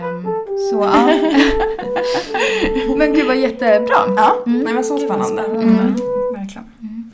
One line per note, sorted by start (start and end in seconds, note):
0.00 0.23 B4
0.24 0.46 A4
0.46 1.33 G4
1.33 1.78 A4
1.80 2.25 B4
2.26 3.56 A4
3.56 4.46 B4
4.50 5.94 A4
5.94 6.36 B4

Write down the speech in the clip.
Ehm, så ja. men gud vad jättebra. Ja, Mm. nej men så Gud, spännande. spännande. Mm. Verkligen.